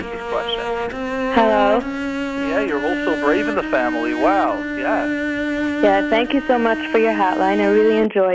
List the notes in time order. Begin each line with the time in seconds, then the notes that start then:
0.00 A#3
0.91 C4
1.81 C#4
2.68 D4
3.59 D#4
4.48 D4
6.24 D#4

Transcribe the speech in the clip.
sister's question? Hello. Yeah, you're also brave in the family. Wow. Yes. Yeah, thank you so much for your hotline. I really enjoy